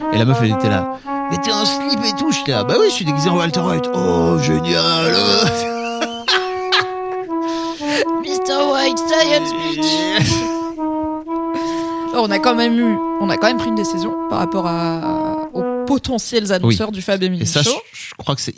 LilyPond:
\new Staff \with { instrumentName = "saxophone" } { \time 4/4 \tempo 4 = 120 dis'8 ais8 c'4 cis'2~ | cis'4 b4 cis'4 b4~ | b2 ais2~ | ais8 fis'2 e'4 d'8 |
e'8 fis'4 e'2 dis'8~ | dis'8 e'4 dis'4 e'4.~ | e'8 dis'4 e'2~ e'8~ | e'2 dis'4 b4 | }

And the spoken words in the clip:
Et la meuf, elle était là. Mais t'es en slip et tout. J'étais là. Bah oui, je suis déguisé en Walter White. Oh, génial. Mr. White Science Alors, on a quand même eu, on a quand même pris une décision par rapport à, aux potentiels annonceurs du Fab et Mini Et ça, je, je crois que c'est